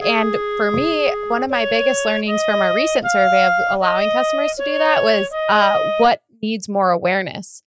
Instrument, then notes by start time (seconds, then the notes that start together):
clarinet
0.00 G#4
1.49 C#5
2.26 D#5
3.02 F5
3.79 D#5
4.57 C#5
5.30 D#5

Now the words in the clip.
And for me, one of my biggest learnings from our recent survey of allowing customers to do that was uh, what needs more awareness.